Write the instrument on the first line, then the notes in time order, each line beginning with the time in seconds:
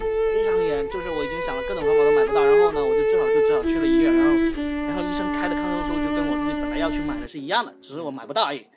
viola
0.00 A4
0.90 B4
1.81 A4
2.26 G#4
2.72 A4
3.63 E4
4.55 D4